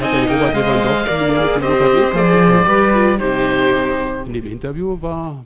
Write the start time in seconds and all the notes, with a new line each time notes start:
0.00 C4 D#4 D#5 G#5
0.26 A#3 G5
0.52 G#3 C5 F5
1.06 A#3 A#4 D5
1.36 G#4
1.60 C4 G4 C5 D#5
2.11 F3 G#4 D5
2.63 G3 G4 B4
2.93 F4
3.18 C3 D#4 G4 C5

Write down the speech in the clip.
hat denn Robert Lewandowski nun mit Nebukadnezar zu tun? In dem Interview war,